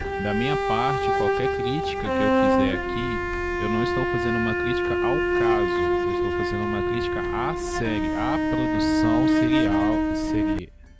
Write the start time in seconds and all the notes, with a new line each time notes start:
0.00 G4
2.05 C4
2.71 F4
7.83 D#4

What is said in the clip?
da minha parte, qualquer crítica que eu fizer aqui, eu não estou fazendo uma crítica ao caso, eu estou fazendo uma crítica à série, à produção serial, seri,